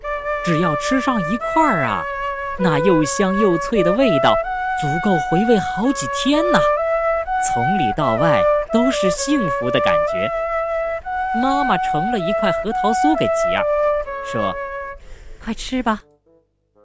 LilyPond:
\new Staff \with { instrumentName = "flute" } { \time 4/4 \tempo 4 = 128 d''2. e''4 | cis''4. b'4 cis''4. | d''8 e''4 fis''2~ fis''8~ | fis''8 cis''4 d''4 e''4 fis''8~ |
fis''4 e''8 d''4 e''8 d''8 cis''8~ | cis''8 d''4 e''2 fis''8~ | fis''2 e''4 fis''4 | e''4 d''4 cis''2 | }